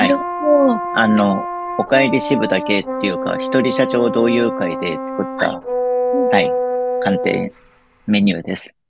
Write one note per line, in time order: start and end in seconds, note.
0.00 1.87 F4
1.90 2.82 D4
2.82 5.62 C4
5.62 7.49 B3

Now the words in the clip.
ないるほど。あの、お帰り支部だけっていうか、一人社長同友会で作った、うんはい、鑑定メニューです。